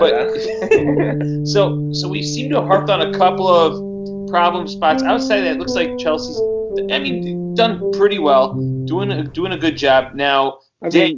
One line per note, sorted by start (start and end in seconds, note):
0.00 0.72 A3
0.77 2.94 D3
2.94 4.89 G3
4.89 5.61 C4
5.65 6.34 B3
6.34 6.70 A3
6.70 7.06 G3
7.06 7.78 F3
7.79 8.51 G3
8.51 9.24 C3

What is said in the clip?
But- huh? So, so we seem to have harped on a couple of problem spots. Outside of that, it looks like Chelsea's, I mean, done pretty well, doing a, doing a good job. Now, I Dang.